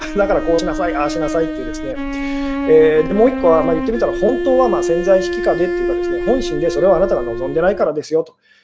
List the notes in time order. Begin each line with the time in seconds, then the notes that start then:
0.00 D#4
1.94 C#4
2.94 C4
3.93 F4